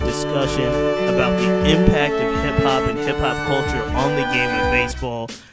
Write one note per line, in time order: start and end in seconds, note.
0.00 0.97 D3
0.00 1.97 F#4
0.00 3.92 A4
0.00 1.95 D5
0.98 1.96 F#3
1.97 2.93 A3
1.97 2.95 C#4
1.97 2.95 E5
2.93 3.92 D3
2.93 4.92 D4
2.93 3.94 F#5
3.92 4.92 B3
3.92 4.91 B4
3.92 4.92 G5